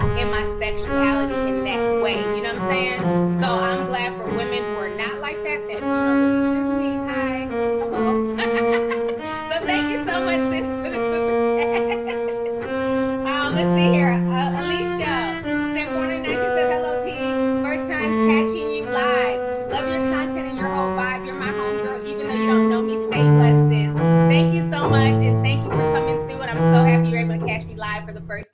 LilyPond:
\new Staff \with { instrumentName = "double bass" } { \time 4/4 \tempo 4 = 70 gis4 cis'8 c'8 ais8 gis8 fis8 f8 | fis4 gis4.~ gis16 cis'4~ cis'16~ | cis'16 c'8 ais8 a8 ais4 dis'8 d'8 c'16~ | c'8. ais2 c'4 f16~ |
f4 f'8 e'8 d'8 c'8 b4 | c'4 a4 b4 c'4 | fis4 gis4 a4 d4 | e4 a,4 dis4 e4 | }